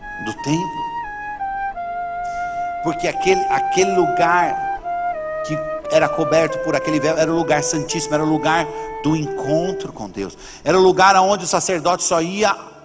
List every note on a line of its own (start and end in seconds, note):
0.00 0.34 G#5
0.37 1.03 A#5
1.03 1.37 G#5
1.39 1.73 G5
1.74 3.10 F5
3.12 3.79 G5
3.79 4.44 F5
4.44 4.79 G5
4.83 5.13 F5
5.13 5.81 D#5
5.82 6.48 D5
6.48 7.16 C5
7.19 7.87 B4
7.89 9.21 A4
9.21 9.90 G4